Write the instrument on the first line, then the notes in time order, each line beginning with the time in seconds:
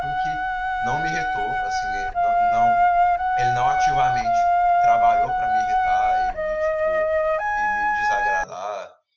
flute
0.00 F#5
2.13 F5
3.17 F#5
4.22 F5
5.26 F#5
6.33 D#5
7.38 G#5